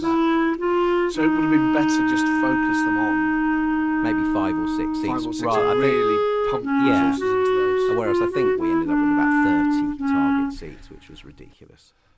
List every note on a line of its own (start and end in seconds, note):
0.00 0.56 E4
0.58 1.13 F4
1.13 5.47 D#4
5.50 6.61 G#4
6.61 7.17 C#4
7.17 8.01 F#4
8.02 8.30 F4
8.30 8.57 F#4
8.57 8.84 E4
8.84 9.96 D4
9.96 10.52 C#4